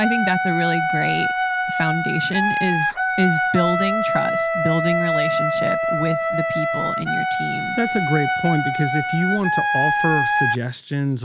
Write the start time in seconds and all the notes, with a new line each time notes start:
0.00 F#5
2.32 G#5
2.96 F#5
3.55 E5
7.05 F#5
9.42 G#5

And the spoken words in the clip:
i think that's a really great foundation is is building trust building relationship with the people in your team That's a great point because if you want to offer suggestions